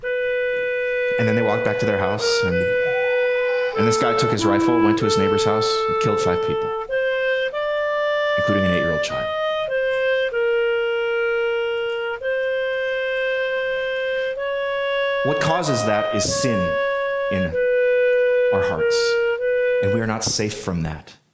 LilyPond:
\new Staff \with { instrumentName = "clarinet" } { \time 4/4 \tempo 4 = 96 b'2.~ b'8 ais'8 | b'2 a'4 e'4 | a'2. c''4 | d''2~ d''8 dis''4 c''8~ |
c''8 ais'2. c''8~ | c''2. cis''4~ | cis''4 dis''4 cis''2 | b'2 ais'4 b'4 | }